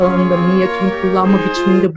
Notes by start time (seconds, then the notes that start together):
0.00 C#4 F4 G#4 C#5
0.31 C4
0.60 A#3 A#4
0.90 G4
1.22 G#3 D#4 G#4 C5
1.55 F4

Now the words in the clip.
alanında minyatürün kullanma biçiminde